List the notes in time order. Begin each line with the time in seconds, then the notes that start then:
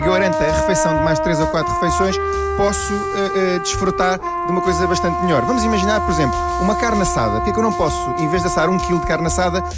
0.00 D#4
1.58 F4
2.08 G4
4.21 F4